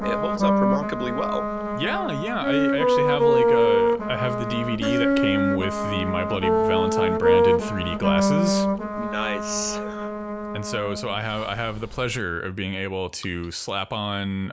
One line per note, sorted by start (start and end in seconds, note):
0.00 0.38 G#3
0.38 0.78 G3
0.80 2.39 G#3
2.39 2.77 C#4
2.77 3.17 B3
3.17 3.97 A#3
3.98 4.78 G#3
4.79 5.58 C#4
5.58 6.38 G#3
6.40 7.20 A3
7.21 7.58 A#3
7.58 7.98 G#3
8.01 8.77 G3
8.77 11.17 G#3